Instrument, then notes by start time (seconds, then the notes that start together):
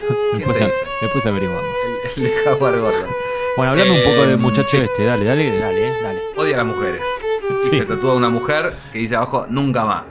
violin
0.00 G#4
0.42 C5
0.84 C#5
1.28 B4
2.18 A4
2.60 G4
2.82 A4
3.04 B4
3.71 C#5
3.92 D5
4.39 C#5
4.82 B4
5.24 A4
6.33 G4
6.56 F#4
6.98 B4
7.21 A4
7.41 G4
7.86 F#4